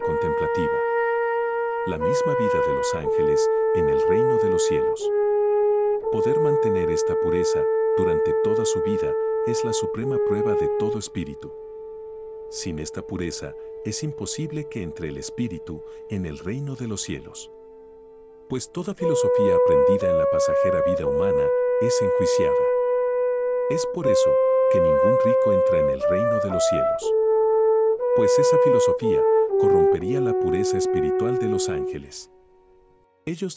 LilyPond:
\new Staff \with { instrumentName = "horn" } { \time 4/4 \tempo 4 = 60 ais'2 b'4 a'4~ | a'4 gis'4 a'2~ | a'2 gis'4 a'4~ | a'1~ |
a'2. b'4 | cis''4 b'2. | c''2 d''8 e''8 a'4 | b'4 a'8 g'8 fis'2 | }